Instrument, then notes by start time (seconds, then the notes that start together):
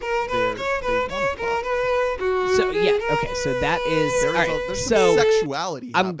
violin
0.01 A#4
0.28 B4
0.57 C#5
0.81 B4
1.09 C#5
1.37 A#4
1.63 B4
2.19 F#4
2.73 G#4
3.00 A#4
3.25 B4
4.91 A4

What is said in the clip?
they're they want to fuck So yeah, okay. So that is there's all a, there's so some sexuality I'm happening.